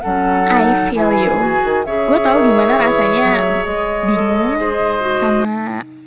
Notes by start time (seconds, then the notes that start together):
0.00 F#3 C#4 A4 F#5
0.46 D#4
0.94 E3 E4 G#4 G#5
1.38 F#4
1.64 D#3
1.84 C#3 G#4 C#5 E5
2.31 D#3
2.77 E3
3.23 F#3
3.65 G#3 D#5
4.13 A4
4.56 G#4 C5
5.00 F#4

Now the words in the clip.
I feel you. Gue tahu gimana rasanya bingung sama